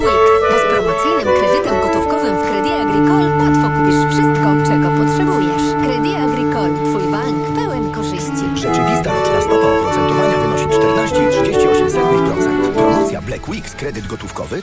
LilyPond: <<
  \new Staff \with { instrumentName = "violin" } { \time 4/4 \tempo 4 = 146 e''2. d''4 | e''4 fis''2.~ | fis''1~ | fis''1~ |
fis''1~ | fis''4 e''4 d''4 cis''4 | d''2 cis''4 b'4 | a'4 g'4 fis'4 e'4 | }
  \new Staff \with { instrumentName = "saxophone" } { \time 4/4 cis''4 d''4 cis''4 b'4 | a'1~ | a'1~ | a'1~ |
a'1~ | a'4 gis'4 a'2~ | a'2.~ a'8 g'8 | fis'4 e'4 a8 b8 d'4 | }
  \new Staff \with { instrumentName = "clarinet" } { \time 4/4 a'4 b'4 a'4 fis'8 g'8 | fis'8 e'8 d'2.~ | d'1~ | d'1~ |
d'1 | cis'4 b4 fis'4 e'4 | fis'2 e'4 d'8 e'8 | fis'4 b8 cis'8 d'4 a4 | }
  \new Staff \with { instrumentName = "tuba" } { \time 4/4 a4. gis8 a4 b4 | cis'4 d'2 d4~ | d1~ | d1~ |
d1~ | d4 e4 fis8 gis8 a4 | d2 a4 b8 cis'8 | d'8 d8 e4 fis8 g8 a8 g8 | }
>>